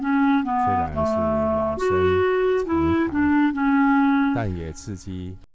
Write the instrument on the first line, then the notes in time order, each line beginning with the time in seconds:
clarinet
0.00 C#4
0.43 B3
0.93 A3
1.77 F#4
2.65 E4
3.10 D4
3.53 C#4